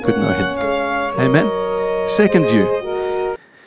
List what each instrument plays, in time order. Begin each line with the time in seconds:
0.00 tuba A#3, horn C#4, saxophone C#5
0.06 violin F#5
0.56 tuba G#3, violin F5
1.12 tuba F#3, horn A#4, violin D#5
2.24 tuba G#3, horn G#4, saxophone C5
2.80 horn F#4, saxophone A#4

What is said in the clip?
could know him. Amen. Second view